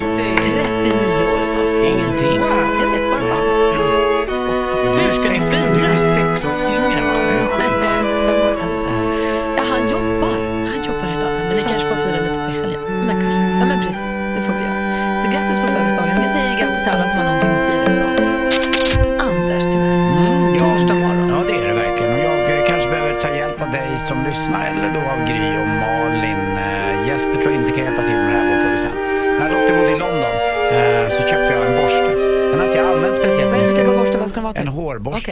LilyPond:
<<
  \new Staff \with { instrumentName = "violin" } { \time 4/4 \tempo 4 = 56 cis''2 b'4 cis''4 | dis''4 e''4 fis''4 e''8 d''8 | cis''2 fis''2 | a''4 g''2.~ |
g''2 a''2 | f''2 g''2~ | g''2 gis''4 g''4 | f''4 g''8 f''8 dis''4 d''4 | }
  \new Staff \with { instrumentName = "violin" } { \time 4/4 a'2 b'4 a'8 gis'8 | fis'4 gis'4 b'2 | a'1~ | a'4 b'2. |
c''1 | d''2 ais'2~ | ais'2.~ ais'8 c''8 | d''2~ d''8 c''4 b'8 | }
  \new Staff \with { instrumentName = "viola" } { \time 4/4 e'1 | b2 d'4 e'4~ | e'2 d'2~ | d'1 |
e'2 f'2~ | f'2 dis'2~ | dis'4 g'4 f'4 g'8 a'8 | ais'8 gis'8 g'2. | }
  \new Staff \with { instrumentName = "cello" } { \time 4/4 a,4 a4 gis4 a4 | b4 e4 b8 a8 gis4 | a4 a,4 d2 | fis4 g2. |
c'2 f2 | ais2 dis2~ | dis4 dis'4 d'4 dis'4 | ais4 b4 c'4 g4 | }
>>